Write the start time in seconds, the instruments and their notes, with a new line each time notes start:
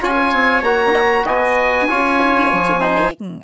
0.00 bassoon C#4, trombone F4, trumpet C#5, oboe G#5
0.32 bassoon C4
0.62 bassoon A#3, trombone F#4, oboe A#5
1.25 bassoon B3, trumpet D#5, oboe G#5
1.88 bassoon C#4, trombone F4, trumpet C#5
2.52 bassoon F3
2.80 trombone D#4, trumpet C5